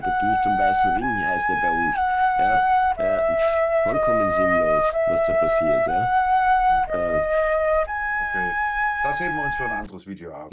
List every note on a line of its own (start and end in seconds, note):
0.00 0.98 F#5
1.00 1.95 G#5
1.95 2.93 F#5
2.96 3.93 E5
3.93 4.91 D#5
4.92 5.87 E5
5.87 6.85 F#5
6.87 7.85 D#5
7.86 9.83 G#5